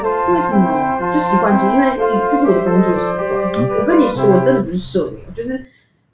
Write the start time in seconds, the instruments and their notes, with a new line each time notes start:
0.00 tuba A3, trombone F4, flute C5 A5
0.27 tuba F3
0.52 tuba C4, trombone E4, flute G5
0.99 tuba F3, trombone F4, flute A5
1.47 tuba C4, trombone E4, flute G5
1.95 tuba A3, trombone F4, flute F5
2.44 tuba G3, trombone G4, flute E5
2.66 trombone A4
2.72 flute D#5
2.95 tuba F3, flute D5
3.17 tuba G3, trombone G4
3.69 flute B4
3.89 trombone F4
4.14 tuba C3, trombone E4, flute G4 C5